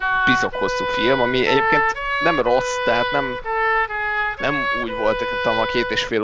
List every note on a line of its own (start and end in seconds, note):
0.00 0.49 F#4
0.52 1.46 B4
1.46 1.94 A4
1.94 2.43 C#5
2.44 3.42 B4
3.44 3.88 A4
3.88 4.37 G#4
4.37 4.86 C#5
4.88 6.10 B4